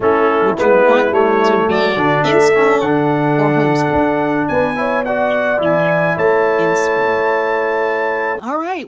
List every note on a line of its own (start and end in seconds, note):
0.00 0.55 A3
0.00 0.57 C#4
0.00 1.66 E4
0.00 0.58 A4
0.57 1.11 G#3
0.57 1.11 B3
0.57 1.13 B4
1.11 1.67 G3
1.11 1.95 A3
1.11 1.69 C#5
1.66 1.95 F#3
1.66 2.22 F#4
1.66 2.23 D5
1.96 2.24 D3
1.96 2.52 D4
2.23 2.80 A3
2.23 4.48 A4
2.23 2.79 E5
2.55 2.83 C#4
2.80 3.92 D3
2.80 4.75 D4
2.80 4.47 F#5
3.92 4.48 D4
4.47 5.59 B3
4.47 4.78 B4
4.47 5.04 G#5
4.75 5.03 E4
4.75 5.06 C#5
5.04 5.57 F#4
5.04 6.17 D5
5.04 5.61 F#5
5.57 6.15 E3
5.57 8.38 E4
5.57 6.18 G#5
6.17 8.40 A3
6.17 8.40 C#5
6.17 8.40 A5